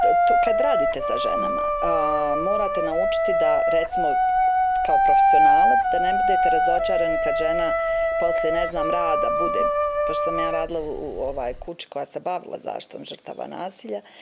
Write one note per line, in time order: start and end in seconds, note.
0.00 0.44 F5
0.44 0.93 E5
0.98 2.90 D5
2.90 3.87 E5
3.89 4.86 F#5
4.86 5.82 G5
5.82 6.78 F#5
6.78 8.71 E5
8.74 10.68 D5